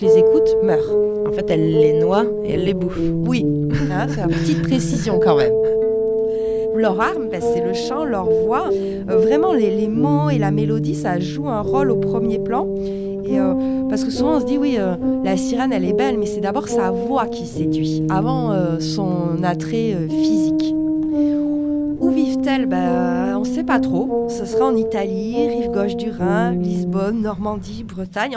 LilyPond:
\new Staff \with { instrumentName = "tuba" } { \time 4/4 \tempo 4 = 71 a4 gis4 a8 gis8 fis8 e8 | d4 e4 a2~ | a8. ais4 a8 g8 a4 d16~ | d4.~ d16 g2 c'16~ |
c'8. b4 c'4 gis4 ais16~ | ais8. dis2. dis'16~ | dis'4 d'4 c'4 b4 | c'8 ais8 a4 ais4 f4 | }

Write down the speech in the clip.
les écoute meurt. En fait, elle les noie et elle les bouffe. Oui, hein, c'est une petite précision quand même. Leur arme, ben, c'est le chant, leur voix. Euh, vraiment, les, mots et la mélodie, ça joue un rôle au premier plan. Et euh, parce que souvent on se dit oui, euh, la sirène elle est belle, mais c'est d'abord sa voix qui séduit, avant son attrait physique. Où vivent-elles? Ben, On ne sait pas trop. Ce sera en Italie, rive gauche du Rhin, Lisbonne, Normandie, Bretagne.